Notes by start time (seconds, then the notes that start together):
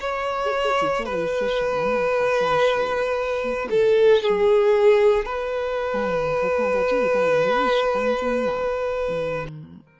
0.00 C#5
1.04 B4
3.70 A4
4.22 G#4
5.25 B4